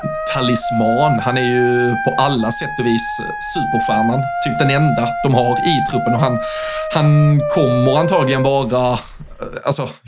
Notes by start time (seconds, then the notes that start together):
0.00 D#5
0.61 F5
1.17 G5
2.38 G#5
3.54 G5
4.11 F5
5.31 G5
5.91 F5
6.17 D#5
7.36 D5
7.94 C5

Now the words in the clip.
talisman. Han är ju på alla sätt och vis superstjärnan, typ den enda de har i truppen och han, han kommer antagligen vara, eh, alltså